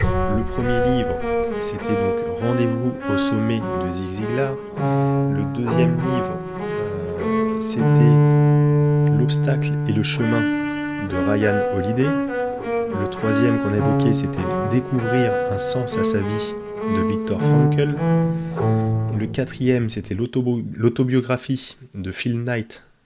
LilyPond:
\new Staff \with { instrumentName = "double bass" } { \time 4/4 \tempo 4 = 100 fis4 b4 ais8 gis8 ais4 | c'4 cis'4 fis4 gis4 | cis4. e8 fis4 gis4 | a4 d2.~ |
d4 d'4. cis'8 b4 | cis'8 b8 ais8 fis8 cis'4 cis4 | fis4 b4. a8 gis4 | a4 d4 e4 a,4 | }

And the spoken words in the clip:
le premier livre, c'était donc Rendez-vous au sommet de Zig Ziglar. Le deuxième livre, euh, c'était L'obstacle et le chemin de Ryan Holiday. Le troisième qu'on a évoqué, c'était Découvrir un sens à sa vie de Viktor Frankl. Le quatrième, c'était l'autobiographie de Phil Knight